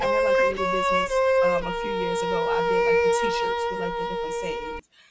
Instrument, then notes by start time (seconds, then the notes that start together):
violin
0.00 C5
0.56 C#5
1.09 C5
1.61 A#4